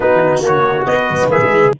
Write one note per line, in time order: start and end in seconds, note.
0.00 0.41 B3
0.00 0.43 D#4
0.00 0.87 F#4
0.00 0.42 B4
0.41 0.85 A#3
0.41 1.31 F#4
0.41 0.86 C#5
0.86 1.29 B3
0.86 1.73 B4
0.86 1.29 D#5
1.29 1.40 A#3
1.29 1.73 G#4
1.29 1.73 E5
1.43 1.73 G#3